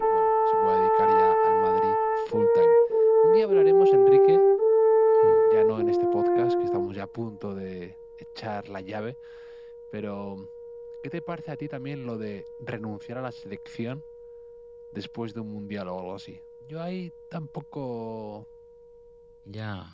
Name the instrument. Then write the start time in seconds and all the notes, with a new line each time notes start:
horn
0.00 A4
2.31 A#4
2.90 A4
3.47 G4
4.58 A4
5.77 F4
6.92 A#4